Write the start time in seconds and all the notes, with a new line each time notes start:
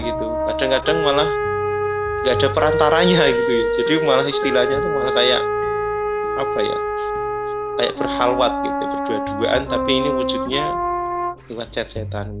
0.00 D#4
0.84 G#4
2.57 A#4
4.31 G#4
7.94 C#4
9.65 C4
10.51 F4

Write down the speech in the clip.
gitu kadang-kadang malah nggak ada perantaranya gitu ya. Jadi malah istilahnya tuh malah kayak apa ya kayak berhalwat gitu ya, berdua-duaan tapi ini wujudnya lewat chat-chatan